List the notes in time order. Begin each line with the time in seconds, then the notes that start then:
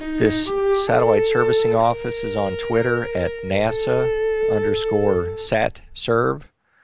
0.00 D#4
0.45 G4
0.88 A4
1.81 A#4
3.65 A4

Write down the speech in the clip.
This satellite servicing office is on Twitter at NASA underscore SatServ,